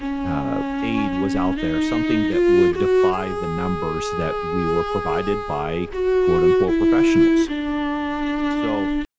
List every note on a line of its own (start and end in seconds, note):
0.00 1.57 C#4
1.57 2.33 D#4
2.33 2.72 F4
2.74 3.13 F#4
3.13 5.89 G#4
5.92 6.67 F#4
6.67 7.46 E4
7.48 9.05 D4